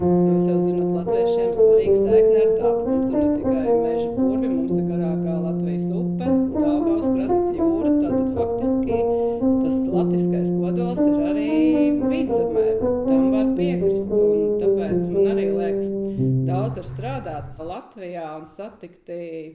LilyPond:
\new Staff \with { instrumentName = "tuba" } { \time 4/4 \tempo 4 = 115 f2 ais4 a8 g8 | a4 ais8 c'8 d'8 c'8 ais4 | c'4 f2. | c'8 d'8 e'8 c'8 f'8 e'8 d'8 c'8 |
ais8 c'8 ais4 c'4 f4~ | f4 d'4 dis'8 d'8 c'8 ais8 | a8 b8 c'4 f8 g8 gis4 | g8 f8 g2 c4 | }